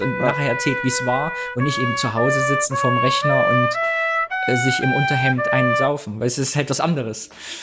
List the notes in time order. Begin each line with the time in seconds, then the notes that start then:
0.00 B4
1.59 C#5
2.16 D5
2.71 C#5
3.21 D5
3.74 E5
4.30 F#5
4.81 G5
5.37 D5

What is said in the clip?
und nachher erzählt, wie es war und nicht eben zu Hause sitzen vorm Rechner und äh, sich im Unterhemd einsaufen, weil es ist halt was anderes.